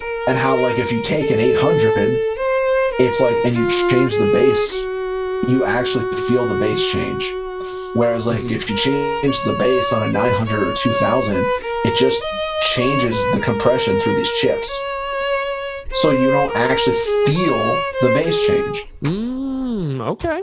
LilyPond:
\new Staff \with { instrumentName = "violin" } { \time 4/4 \tempo 4 = 102 ais'2 a'2 | c''4 ais'4 f'4 gis'4 | fis'1~ | fis'2~ fis'8. ais'4 cis''16~ |
cis''4~ cis''16 b'8 cis''4. b'8 ais'16~ | ais'8. dis''4 cis''8 b'8 ais'4~ ais'16~ | ais'4 cis''2 c''4 | ais'4 gis'8 cis''4 c''8 gis'4 | }